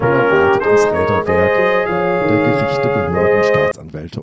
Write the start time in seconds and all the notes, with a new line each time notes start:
0.00 A#3 C#4 F4 A#4
0.29 G4
0.60 G#3 D#4 G#4 C5
0.93 A#4 C#5
1.25 G#4 C5 D#5
1.56 F#3
1.86 F3 C#5 F5
2.21 D#3
2.51 C#3
3.13 G#3 C5 D#5